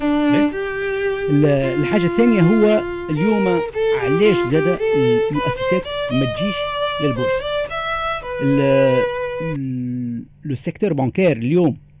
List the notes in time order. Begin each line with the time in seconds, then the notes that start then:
0.00 D4
0.52 G4
1.62 F4
3.15 A#4
3.74 A4
4.00 G4
4.24 F4
4.53 G4
4.79 A4
5.33 B4
5.55 C5
5.84 D5
6.10 D#5
6.36 D5
7.15 C5
7.40 D5
7.69 E5
8.22 B4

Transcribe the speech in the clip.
إيه؟ الحاجة الثانية هو اليوم علاش زاد المؤسسات ما تجيش للبورصة؟ le secteur bancaire اليوم